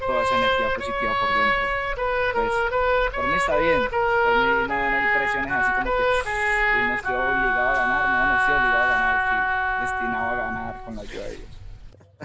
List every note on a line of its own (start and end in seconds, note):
0.00 0.78 C5
0.79 1.96 C#5
1.96 2.33 B4
2.33 2.71 A#4
2.71 3.10 B4
3.12 3.50 C#5
3.50 3.89 B4
3.91 4.68 A#4
4.68 5.46 G#4
5.49 5.84 F#4
5.84 6.23 B4
6.24 7.02 G#4
7.03 10.93 F#4